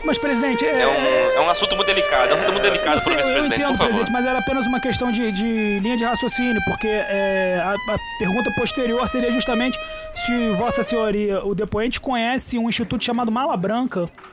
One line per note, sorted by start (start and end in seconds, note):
0.00 0.97 A#4
0.98 1.44 C5
1.44 2.41 D5
2.41 2.89 D#5
2.91 3.39 F5
3.39 5.55 G5
5.55 5.79 G#5
5.83 6.30 A#5
6.30 6.77 G5
6.77 7.74 G#5
7.74 7.97 B5
7.97 8.20 A#5
8.20 8.68 G#5
8.68 10.13 D#5
10.15 10.38 F5
10.38 10.62 D#5
10.65 10.86 C#5
10.86 11.10 D#5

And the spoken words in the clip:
Mas, presidente, é, É um, é um assunto muito delicado, é um assunto muito delicado eu, sei, para o eu vice-presidente, entendo, por favor. presidente, mas era apenas uma questão de, de linha de raciocínio, porque é, a, a pergunta posterior seria justamente se Vossa Senhoria, o depoente, conhece um instituto chamado Mala Branca.